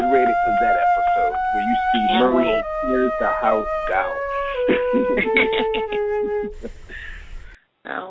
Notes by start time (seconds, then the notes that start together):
0.00 F5
1.30 F#5
2.30 E5
2.62 D#5
3.93 C#5
4.54 B4
5.23 A4
5.87 G#4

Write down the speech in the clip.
ready for that episode where you see Can't Merlo wait. tears the house down. oh